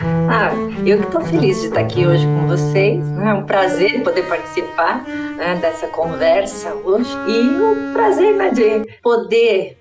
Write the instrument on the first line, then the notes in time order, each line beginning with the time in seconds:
double bass
0.01 E3
0.48 A3
0.74 G3
0.97 F#3
1.24 E3
1.35 D3
1.47 A3
1.75 A2
1.95 D3
3.59 D4
4.07 D#4
5.04 D4
5.52 D#4
6.04 C4
6.51 G#3
7.01 C#4